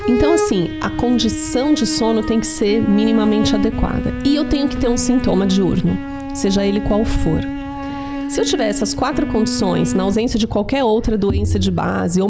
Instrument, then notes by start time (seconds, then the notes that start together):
viola
0.00 G#4
0.50 D#4
2.67 C#4
3.71 B3
5.85 C#4
9.10 B3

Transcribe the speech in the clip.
Então, assim, a condição de sono tem que ser minimamente adequada. E eu tenho que ter um sintoma diurno, seja ele qual for. Se eu tiver essas quatro condições, na ausência de qualquer outra doença de base ou